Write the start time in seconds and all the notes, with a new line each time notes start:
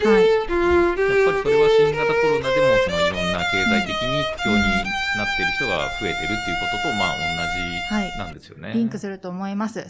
0.00 A4
0.48 F4
0.96 G4
1.45 A4
1.92 A#4
2.42 C5
2.88 D5
3.13 D#5
3.38 F5
3.86 D#5
4.38 F5
4.84 G5
5.78 F5